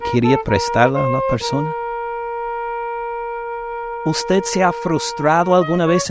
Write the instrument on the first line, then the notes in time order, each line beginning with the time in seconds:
saxophone
0.00 A#4
0.22 A4
0.46 A#4
0.92 C5
1.39 A#4
5.58 D#5
5.83 C#5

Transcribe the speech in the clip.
quería prestarla a la persona? ¿Usted se ha frustrado alguna vez